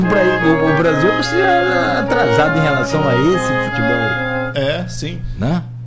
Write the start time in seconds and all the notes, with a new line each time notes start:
0.00 G#3 D#4 G#4 C5
0.39 A#3 C#4 C#5
0.65 G4
0.83 C4 D#4 G#4 D#5
1.23 C#4 F5
1.64 C4
2.06 A#3 A#4 F#5
2.45 G#3 F4 F5
2.88 F#3 A#4 D#5
3.29 G#3 C4 G#4
3.69 C#3 C#4 F5
4.13 C4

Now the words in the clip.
o, Brasil é considerado atrasado em relação a esse futebol. É, sim. Né?